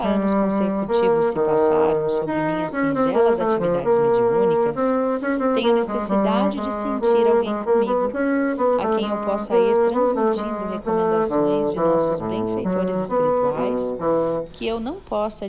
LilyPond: \new Staff \with { instrumentName = "bassoon" } { \time 4/4 \tempo 4 = 133 g2 ais4 dis4~ | dis4 dis'4 cis'8 c'8 ais8 a8 | f8 ais2 c'4 cis'8 | c'8 ais8 gis8 g4 gis4 ais8~ |
ais8 gis8 ais8 b8 cis'4 b8 a8 | gis4 ais4 b8 a8 gis4 | a4 d4 e4 a,4 | fis4 b4 b,4 e4 | }